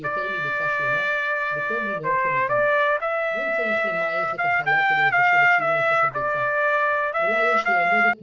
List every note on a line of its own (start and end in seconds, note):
0.03 2.03 D5
2.03 2.48 C5
2.48 2.98 D5
3.00 4.37 E5
4.37 4.62 F5
4.65 5.11 G5
5.11 5.60 F5
5.60 6.10 E5
6.14 7.12 D5
7.12 7.62 E5
7.64 8.13 F5